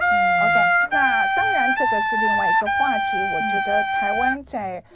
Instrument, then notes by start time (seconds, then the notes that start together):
trumpet
0.00 F5
0.90 G5
1.76 A5
2.65 G5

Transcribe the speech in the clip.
嗯，OK，那当然这个是另外一个话题。我觉得台湾在